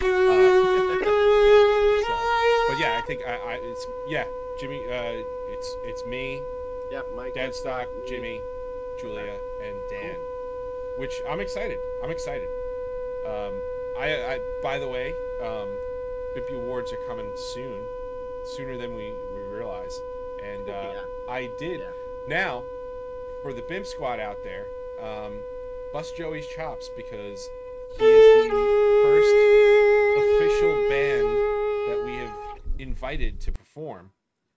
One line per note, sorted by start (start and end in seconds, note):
0.01 1.03 F#4
1.04 2.02 G#4
2.02 3.04 A#4
3.06 27.97 B4
27.99 28.48 A4
28.48 32.55 G#4